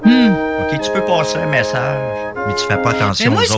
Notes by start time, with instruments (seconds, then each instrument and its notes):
0.00 tuba D#4, trombone D#4, horn A#4, trumpet G5
0.78 tuba G#3, horn C5, trumpet G#5
2.32 tuba C#4, trombone F4, horn G#4, trumpet F5
2.72 tuba C4, trombone D#4